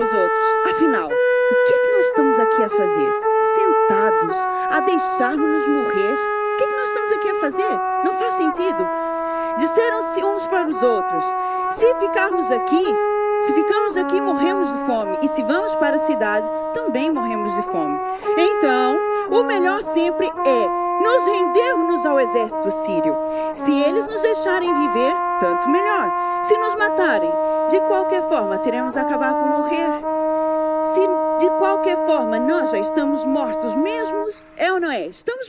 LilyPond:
\new Staff \with { instrumentName = "trombone" } { \time 4/4 \tempo 4 = 56 a'4 b'4 a'8 gis'8 a'4 | fis'4 gis'2 fis'4 | e'2 fis'4 e'8 fis'8 | gis'4 cis'4 dis'2 |
f'8 fis'8 gis'4 cis'8 dis'8 f'4~ | f'4 dis'4 cis'8 dis'8 f'4~ | f'4 dis'2 d'4 | dis'1 | }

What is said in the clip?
os outros: afinal, o que é que nós estamos aqui a fazer? Sentados, a deixarmos-nos morrer? O que é que nós estamos aqui a fazer? Não faz sentido. Disseram-se uns para os outros: se ficarmos aqui, se ficamos aqui, morremos de fome. E se vamos para a cidade, também morremos de fome. Então, o melhor sempre é nos rendermos ao exército sírio. Se eles nos deixarem viver, tanto melhor. Se nos matarem, de qualquer forma, teremos acabar por morrer. Se de qualquer forma nós já estamos mortos mesmos, é ou não é? Estamos